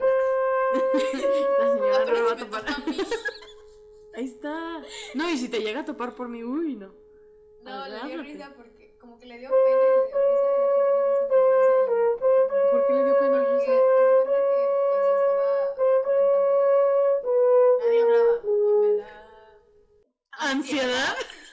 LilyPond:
\new Staff \with { instrumentName = "horn" } { \time 4/4 \tempo 4 = 101 c''2 cis''4 c''8 ais'8 | gis'1~ | gis'1~ | gis'1 |
c''4 cis''2 c''4 | ais'8 c''8 cis''2 c''4 | cis''2~ cis''8 c''8 cis''4~ | cis''4 b'4 ais'4 gis'4 | }